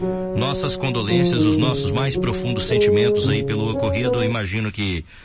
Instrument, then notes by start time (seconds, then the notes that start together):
tuba
0.00 F#3
1.08 F3
1.35 D#3
1.59 C#3
2.14 F#3
2.69 G#3
3.23 C#3
3.72 C#4
4.03 B3